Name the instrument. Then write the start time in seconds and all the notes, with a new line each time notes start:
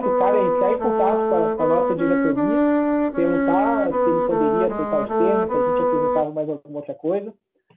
bassoon
0.00 B3
0.79 A3
1.57 B3
1.96 C#4
2.34 D4
3.12 C#4
3.90 B3
4.29 A3
4.68 G#3
5.08 A3
5.47 B3